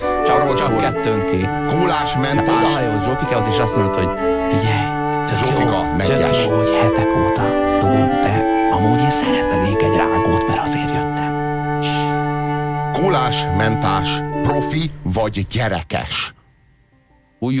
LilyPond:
<<
  \new Staff \with { instrumentName = "flute" } { \time 4/4 \tempo 4 = 130 d''4 e''2 fis''4~ | fis''4 a''4 fis''2 | e''2 fis''2~ | fis''4 e''4 d''4 c''4 |
d''4 e''8 f''8 g''4 fis''4 | gis''4 a''2 fis''4~ | fis''1~ | fis''2. a''4 | }
  \new Staff \with { instrumentName = "flute" } { \time 4/4 fis'4 b'8 g'8 a'2~ | a'2. b'4~ | b'4 a'2.~ | a'4 b'2 a'4 |
g'2 a'2 | b'4 cis''2 a'4~ | a'1~ | a'1 | }
  \new Staff \with { instrumentName = "viola" } { \time 4/4 d'2 cis'4 d'4~ | d'4 e'4 d'2~ | d'4 cis'4 d'2~ | d'4 b4 e'2 |
d'4 c'8 d'8 e'4 d'4~ | d'4 e'2 d'4~ | d'1~ | d'2. fis'4 | }
  \new Staff \with { instrumentName = "tuba" } { \time 4/4 b8 a8 g8 e8 a4 d4~ | d4 cis'4 d'8 cis'8 b8 a8 | g4 a4 d2 | d'4 gis2 a4 |
b4 c'4 cis'4 d'4 | b4 a2 d4~ | d1~ | d2. d'4 | }
>>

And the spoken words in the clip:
Csak, Arról csak szól. kettőnké. Kólás, Na, mentás. oda hajóz Zsófikához, és azt mondod, hogy figyelj, tök Zsófika, jó, megyes. tök jó, hogy hetek óta dugunk, de amúgy én szeretnék egy rágót, mert azért jöttem. Kólás, mentás, profi vagy gyerekes.